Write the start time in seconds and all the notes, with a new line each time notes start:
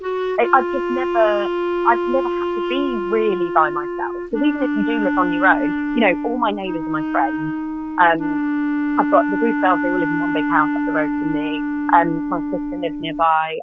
0.00 F#4
0.40 F4
4.31 D4
6.61 D#4
8.16 D4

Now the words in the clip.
I, I've just never, I've never had to be really by myself because even if you do live on your own, you know, all my neighbours are my friends. Um, I've got the group girls, they all live in one big house up the road from me. Um, my sister lives nearby.